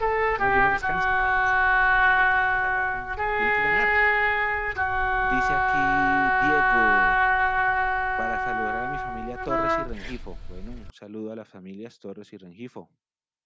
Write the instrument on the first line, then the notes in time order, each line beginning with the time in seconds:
oboe
0.00 A4
0.38 G4
0.81 F#4
3.17 G#4
4.75 F#4
9.47 E4